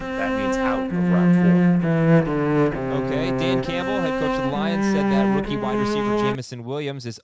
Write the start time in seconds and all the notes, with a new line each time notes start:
0.00 C4
0.90 F3
1.83 E3
2.26 D3
2.74 C3
3.64 C4
4.52 G3
5.45 G#3